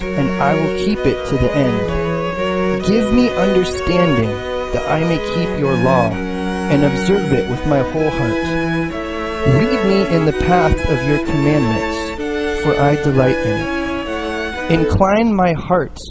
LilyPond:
<<
  \new Staff \with { instrumentName = "violin" } { \time 4/4 \tempo 4 = 128 cis''2 dis''2 | cis''2 dis''2 | cis''4 dis''2. | gis''4 fis''2.~ |
fis''4 gis''2 e''4~ | e''2 fis''4 gis''4 | a''2 fis''2 | gis''2 fis''2 | }
  \new Staff \with { instrumentName = "violin" } { \time 4/4 ais'2 b'2~ | b'4 ais'4 b'2 | cis''4 b'2.~ | b'4 ais'2. |
b'2. cis''4~ | cis''2 b'2 | cis''2 a'2 | b'4 cis''2 b'8 a'8 | }
  \new Staff \with { instrumentName = "viola" } { \time 4/4 fis'2. gis'4~ | gis'4 fis'2.~ | fis'2. gis'4 | cis'1 |
dis'4 e'2. | a'4. gis'8 fis'4 e'4~ | e'2 d'2 | e'2. dis'4 | }
  \new Staff \with { instrumentName = "cello" } { \time 4/4 fis2 b8 ais8 gis8 fis8 | e4 fis4 b,4 b4 | ais4 b4 ais4 gis8 fis8 | f4 fis2. |
b4 e'4 e4 a4~ | a8 b8 cis'4 dis'4 e'4 | a2 d'2~ | d'4 cis'4 a4 b4 | }
>>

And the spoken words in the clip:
and I will keep it to the end. Give me understanding that I may keep your law and observe it with my whole heart. Lead me in the path of your commandments, for I delight in it. Incline my heart